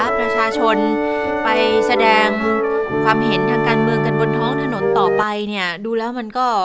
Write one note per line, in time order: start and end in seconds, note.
0.00 0.52 C#4
0.00 0.47 E4
0.00 1.43 A4
0.00 0.51 E5
0.51 1.23 D4
0.51 2.36 D4
0.51 1.92 F#5
1.24 1.47 C#4
1.43 1.70 B3
1.43 2.38 B4
1.71 1.91 A3
1.91 2.39 G3
1.91 2.62 E5
2.36 2.89 A3
2.36 2.83 C#4
2.43 2.85 A4
2.62 4.99 D5
2.85 4.77 D3
2.85 4.77 A3
2.85 4.74 F#4
4.76 5.23 G3
4.76 5.23 A#3
4.76 5.23 G4
5.03 5.23 D#5